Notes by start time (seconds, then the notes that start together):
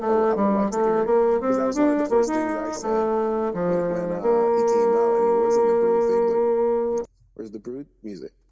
0.00 A3
0.35 G3
0.71 A3
1.05 A#3
1.40 C4
1.74 D4
2.09 A#3
2.26 D#4
2.82 A3
3.53 F3
4.21 A#3